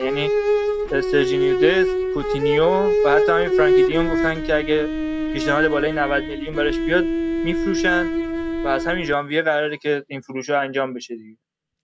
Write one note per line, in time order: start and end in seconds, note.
0.00 0.86 G#4
0.88 2.19 F#4
2.20 2.39 G#4
2.39 2.60 A4
2.61 3.46 G#4
3.46 3.89 F#4
3.92 4.33 E4
4.33 6.50 D#4
6.53 9.13 E4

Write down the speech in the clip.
یعنی سرجینیو دست کوتینیو و حتی همین فرانکی دیون گفتن که اگه پیشنهاد بالای 90 میلیون براش بیاد میفروشن و از همین ژانویه قراره که این فروش ها انجام بشه دیگه.